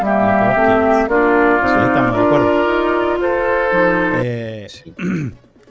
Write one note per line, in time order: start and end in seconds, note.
0.00 0.53 G3
0.00 0.55 A#3
0.00 1.09 G4
0.00 1.09 E5
0.55 1.07 A3
0.55 1.08 C4
1.07 1.60 A#3
1.07 1.59 D4
1.07 2.13 F4
1.07 3.20 D5
1.59 2.13 C4
1.59 2.12 D#4
2.13 2.66 D4
2.13 3.69 F4
2.13 3.18 A#4
2.66 3.18 D#4
3.18 3.71 F4
3.18 4.23 A4
3.18 4.23 C5
3.69 4.23 F3
3.69 4.22 D#4